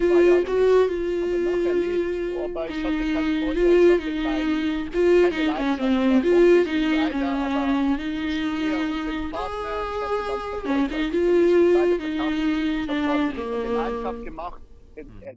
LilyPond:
\new Staff \with { instrumentName = "viola" } { \time 4/4 \tempo 4 = 135 f'4 fis'4 f'2~ | f'2 dis'2 | f'4 dis'2 f'4 | dis'8 cis'8 c'4 f'4 dis'4 |
cis'2 dis'2~ | dis'4 gis'2. | cis'8 dis'8 f'2 dis'4~ | dis'4 d'4 ais2 | }